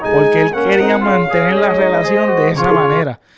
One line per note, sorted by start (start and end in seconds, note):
0.00 0.53 G#3
0.00 0.50 D#4
0.00 0.52 G#4
0.00 0.53 G#5
0.52 0.78 A#3
0.52 0.78 C#4
0.52 1.02 A#4
0.52 1.03 F#5
0.79 1.04 C4
0.79 1.00 D#4
1.00 1.54 C#4
1.00 1.25 F4
1.00 1.27 G#4
1.00 1.54 F5
1.29 1.79 G#4
1.29 2.04 C#5
1.54 2.53 G#3
1.54 2.55 D#5
1.79 2.03 D#4
2.03 2.27 G#4
2.03 2.54 C5
2.27 2.52 F#4
2.53 3.03 C#3
2.53 3.03 F4
2.53 3.03 G#4
2.53 3.03 C#5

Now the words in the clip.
porque él quería mantener la relación de esa manera,